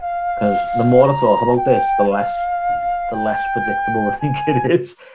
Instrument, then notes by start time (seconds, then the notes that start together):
flute
0.00 F5
1.03 A#5
1.56 G5
2.10 F5
3.13 G5
4.19 G#5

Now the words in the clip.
because the more I talk about this, the less the less predictable I think it is,